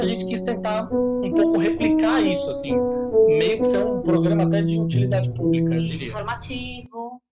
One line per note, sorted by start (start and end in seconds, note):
0.00 0.90 F#3
0.90 1.31 B3
1.31 1.76 E4
1.80 2.23 D#4
2.23 2.68 C#4
2.68 3.11 B3
3.11 3.56 A3
3.59 4.03 B3
4.03 4.92 E3
4.92 5.37 B2
5.41 5.86 E3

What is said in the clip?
a gente quis tentar um pouco replicar isso, assim, meio que ser um programa até de utilidade pública, Isso, eu diria. informativo,